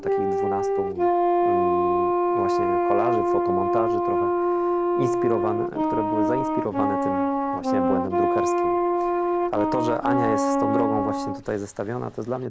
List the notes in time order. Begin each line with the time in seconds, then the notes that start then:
0.00 G4
0.92 F4
5.71 D#4
6.68 C#4
7.60 C4
8.07 F4
9.51 D#4
9.99 C#4